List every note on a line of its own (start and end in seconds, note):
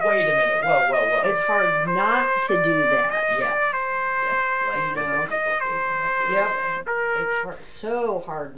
0.00 0.62 D#5
0.62 0.92 F5
0.92 1.23 D#5
1.23 1.86 D5
1.86 2.48 C5
2.48 3.10 D5
3.10 3.41 D#5
3.41 3.72 D5
3.72 4.96 C5
4.96 5.27 D5
5.30 5.60 D#5
5.60 6.85 C5
6.86 7.49 A#4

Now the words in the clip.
wait a minute. Whoa, whoa, whoa. It's hard not to do that. yes. Yes. Like You with know? the people pleasing, like you Yep. were saying. It's hard so hard